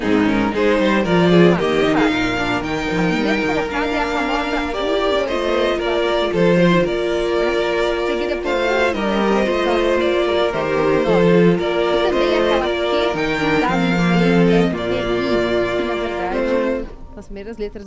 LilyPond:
<<
  \new Staff \with { instrumentName = "violin" } { \time 4/4 \tempo 4 = 114 gis'8 ais'8 c''4 d''4 dis''8. f''16~ | f''4 g''2 f''4~ | f''4 d''4 dis''4 d''4 | c''4 d''2. |
f''4 dis''2 d''4 | c''2 d''4 dis''4 | d''4 g''4 f''4. dis''8 | d''2. c''4 | }
  \new Staff \with { instrumentName = "violin" } { \time 4/4 dis'4 gis'8 c''8 ais'8 gis'8 g'8. gis'16 | ais'1~ | ais'2 c''4 ais'4 | a'8 c''8 ais'2. |
c''4 ais'4 c''4. ais'8~ | ais'4 a'4 ais'4 c''4 | ais'2. a'4 | f'1 | }
  \new Staff \with { instrumentName = "viola" } { \time 4/4 c'8 cis'8 dis'4 f'4 ais8 dis'8~ | dis'8 d'8 dis'2 d'4~ | d'4 g'4 f'2~ | f'1~ |
f'4 g'4 f'2 | g'4 f'2.~ | f'4 dis'8 d'8 c'8 ais8 c'4 | ais2. c'4 | }
  \new Staff \with { instrumentName = "cello" } { \time 4/4 gis,4 gis8 g8 f4 dis4 | ais,4 dis8 f8 g8 dis8 ais4~ | ais2 a4 ais4 | f4 ais2. |
a4 g4 a4 ais4 | dis4 f4 ais4 a4 | ais4 dis4 f2 | ais,2 ais4 a4 | }
>>